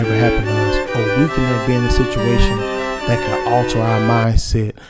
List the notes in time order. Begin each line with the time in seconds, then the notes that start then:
0.00 C#4 E4 A4 G5
0.41 D4 F#4 D5 A5
0.65 C5
0.85 D#4 G4 B4 G5
1.07 D4
1.27 C4 E5 A5
1.71 D4 F#4 D5
2.14 G3 G4 A#5
2.57 C4 D#5 A5
2.78 E5
2.99 D4 F#4 D5
3.21 C5
3.42 D#4 B4
3.84 E4 G4 G5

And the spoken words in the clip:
ever happen to us, or we can never be in a situation that can alter our mindset